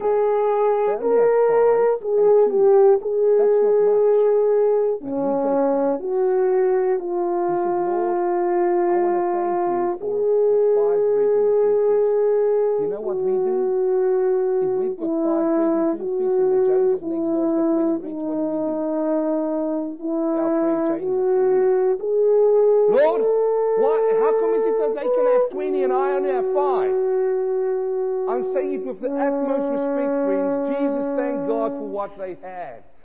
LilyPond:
\new Staff \with { instrumentName = "horn" } { \time 4/4 \tempo 4 = 60 gis'4 ais'4 gis'8 g'8 gis'4~ | gis'4 cis'4 fis'4 f'4~ | f'2 gis'2~ | gis'4 fis'2 e'4 |
fis'4 e'4 dis'2 | e'4 fis'4 gis'4 a'4~ | a'4 b'8 fis'2~ fis'8~ | fis'4 cis'2. | }